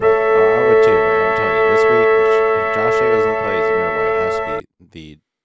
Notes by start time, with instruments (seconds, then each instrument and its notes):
0.00 tuba A3, trombone A4, horn C#5, trumpet E5